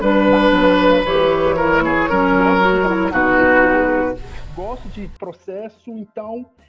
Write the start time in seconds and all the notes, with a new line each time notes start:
0.00 G3 D4 B4
0.51 F#3
1.04 E3 G4 C#5
1.56 E4 A#4
1.84 G#4
2.09 F#3 C#4 A#4
2.60 F#4
2.85 E4
3.10 B2 D#4 F#4 B4